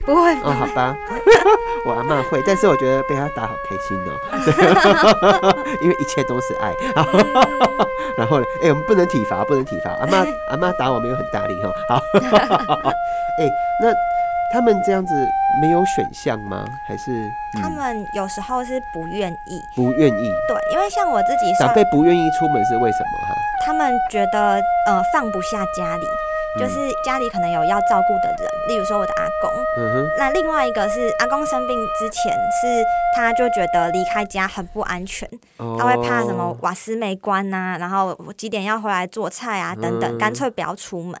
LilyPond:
\new Staff \with { instrumentName = "flute" } { \time 4/4 \tempo 4 = 56 gis'4 ais'4 c''4 cis''4 | dis''4 c''2.~ | c''4 dis''2. | f''2 g''4 gis''4~ |
gis''2~ gis''8 dis''4 f''8~ | f''8 fis''4 gis''8 fis''8 f''4 dis''8~ | dis''4. f''4 dis''4.~ | dis''2 f''2 | }